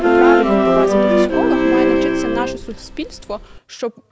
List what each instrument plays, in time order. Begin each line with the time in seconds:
0.00 bassoon A3, viola C4 F4, clarinet F5
0.42 bassoon G3, viola G4, clarinet E5
0.65 bassoon F3
0.86 bassoon G3, viola B3, clarinet D5
1.09 viola F4
1.29 bassoon C3, viola G3 E4, clarinet C5